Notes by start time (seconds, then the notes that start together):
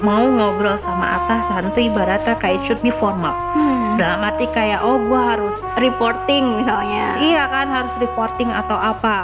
0.00 G#4
0.83 F4
1.61 D#4
2.41 C#4
2.79 D#4
3.20 F4
4.00 D#4
4.79 G#4
5.61 F#4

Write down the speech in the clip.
mau ngobrol sama atasan tuh ibaratnya kayak it should be formal. Hmm. Dalam arti kayak oh gue harus reporting misalnya iya kan harus reporting atau apa.